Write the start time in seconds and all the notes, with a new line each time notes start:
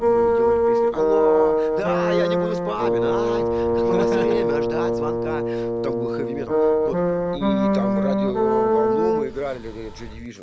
0.00 A#3
0.94 D#3
1.83 F3
2.77 A#2
6.47 D#3
6.91 F3
7.40 G3
8.33 A3